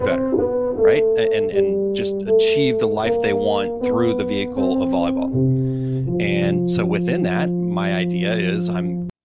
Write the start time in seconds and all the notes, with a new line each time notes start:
0.00 C4
0.38 B3
0.76 A3
1.52 G3
2.26 A3
3.04 A#3
3.80 B3
4.55 C4
5.33 C3
6.06 F3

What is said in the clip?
better, right? And and just achieve the life they want through the vehicle of volleyball. And so within that, my idea is I'm